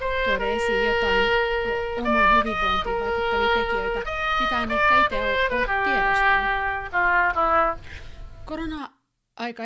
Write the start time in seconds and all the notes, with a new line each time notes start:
0.00 C5
0.38 A#4
2.04 D5
2.45 D#5
2.85 A#4
4.05 D#5
4.68 D5
5.11 C5
5.50 B4
5.66 G4
6.92 F4
7.35 E4